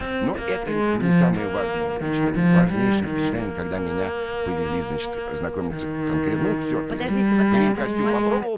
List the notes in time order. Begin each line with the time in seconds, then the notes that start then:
0.00 C4
0.37 A#3
0.66 G#3
1.01 F3
1.35 A#3
2.00 D#3
2.35 F3
2.69 G3
3.04 D#3
3.36 A#3
5.70 D#3
7.08 G3
7.75 G#3